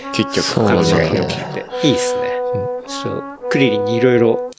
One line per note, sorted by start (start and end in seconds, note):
0.00 0.57 C#4
0.59 1.10 B3
1.10 1.67 F#3
1.70 2.83 B3
2.84 3.39 C#4
3.39 4.53 B3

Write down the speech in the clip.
結局。そうね話がね広がって。いいっすね。ちょっと、クリリンにいろいろ